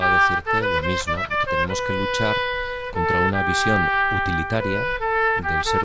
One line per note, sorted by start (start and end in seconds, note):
0.00 0.41 G4
0.45 0.61 A4
0.61 0.81 B4
0.81 1.02 C5
1.06 1.16 D5
1.16 1.26 E5
1.29 1.46 D5
1.46 1.67 C5
1.68 2.93 B4
2.94 3.32 A4
3.32 4.57 G4
4.58 5.00 B4
5.00 5.41 A4
5.43 5.64 G4
5.65 5.84 A4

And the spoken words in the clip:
a decirte lo mismo, que tenemos que luchar contra una visión utilitaria del ser